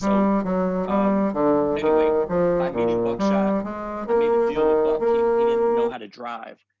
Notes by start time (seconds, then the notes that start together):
0.01 G3
0.44 F#3
0.87 G3
1.33 D3
1.80 D#3
2.29 F3
2.71 A#2
3.18 G3
3.63 G#3
4.06 A#3
4.54 D#3
4.99 A#3